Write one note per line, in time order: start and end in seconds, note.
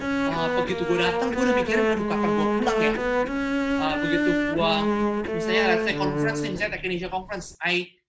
0.00 0.33 C#4
0.34 0.67 B3
0.68 1.33 A#3
1.33 1.66 B3
1.66 1.97 A3
1.97 2.62 G#3
2.62 2.95 A3
2.96 3.26 B3
3.26 3.90 C#4
3.90 4.55 D4
4.58 5.24 G#3
5.27 5.90 A3
5.90 6.55 D3